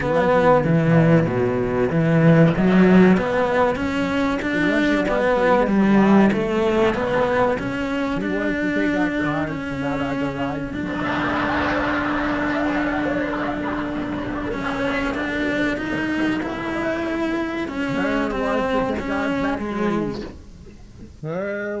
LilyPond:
\new Staff \with { instrumentName = "cello" } { \time 4/4 \tempo 4 = 95 b4 e4 b,4 e4 | fis4 b4 cis'4 d'4 | b4 g4 a4 b4 | cis'4 d'2 cis'4~ |
cis'4 d'2.~ | d'2. cis'4 | d'4 dis'4 e'2 | cis'4 c'4 cis'4 gis4 | }